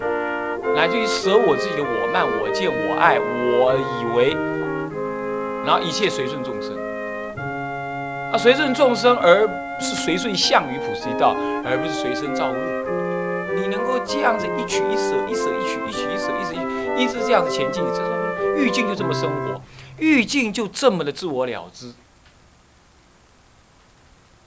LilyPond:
<<
  \new Staff \with { instrumentName = "trumpet" } { \time 4/4 \tempo 4 = 98 ais'4 f''4 dis''4 d''4 | dis''4 c''4 ais'2 | gis'2. dis''4 | f''1~ |
f''4 g''4 gis''4 g''4 | f''8 dis''8 d''2 c''4 | b'4 c''4 d''4 e''4 | f''8 e''8 d''2 c''4 | }
  \new Staff \with { instrumentName = "horn" } { \time 4/4 f'2 ais'8 c''8 ais'4~ | ais'4 gis'2 g'4 | gis'1~ | gis'1~ |
gis'4 ais'4 gis'4 dis''8 d''8 | c''2 b'4 c''8 gis'8 | g'4 f'8 e'8 d'4 g'4 | c''2 b'4 g'4 | }
  \new Staff \with { instrumentName = "trombone" } { \time 4/4 d'4 c'4 g'4 f'4 | dis'2 f'4 dis'8 cis'8 | c'1 | cis'1~ |
cis'2 dis'8 f'8 g'4~ | g'4 gis'4 g'8 f'8 dis'4 | d'4 c'4 g'8 f'8 e'8 d'8 | c'4 a'4 g'8 f'8 e'4 | }
  \new Staff \with { instrumentName = "tuba" } { \time 4/4 ais4 a4 g8 gis8 ais8 gis8 | g8 dis8 gis4 cis4 dis4 | gis1 | cis2. cis'4 |
c'4 ais4 c'8 d'8 dis'4 | c'4 f4 g4 gis8 f8 | g4 a4 b4 c'8 b8 | a8 g8 f4 g4 c4 | }
>>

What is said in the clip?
乃至于舍我自己的我慢、我见、我爱、我以为，然后一切随顺众生。啊，随顺众生，而是随顺向于菩提道，而不是随身造恶。你能够这样子一取一舍，一舍一取，一取一舍，一舍一，一直这样子前进，这说欲境就这么生活，欲境就这么的自我了知。